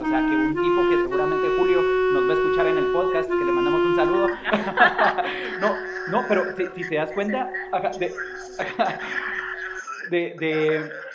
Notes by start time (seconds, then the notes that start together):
0.00 D#4
0.54 F4
1.08 F#4
3.27 F4
4.33 F#4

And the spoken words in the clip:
O sea, que un tipo que seguramente Julio nos va a escuchar en el podcast, que le mandamos un saludo. no, no, pero si, te das cuenta de, de,